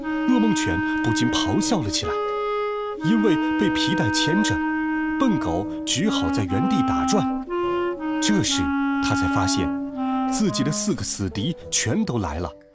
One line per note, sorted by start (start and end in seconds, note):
0.00 1.98 D#4
2.01 2.97 G#4
2.97 5.94 D#4
6.01 6.45 C#4
6.45 7.44 C4
7.47 7.96 F4
7.96 8.45 D#4
8.46 9.93 C#4
9.93 10.42 C4
10.43 10.92 G#3